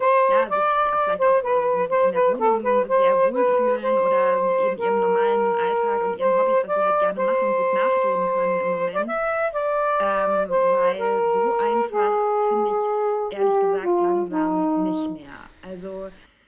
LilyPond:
\new Staff \with { instrumentName = "saxophone" } { \time 4/4 \tempo 4 = 126 c''4 d''4. c''8 b'4 | c''8 b'8 a'8 b'8 c''4 b'4 | c''2 ais'2~ | ais'4 c''4 d''4 c''4~ |
c''2~ c''8. d''16 e''4 | d''2 c''4 ais'4~ | ais'4 gis'2. | g'4 f'4 dis'2 | }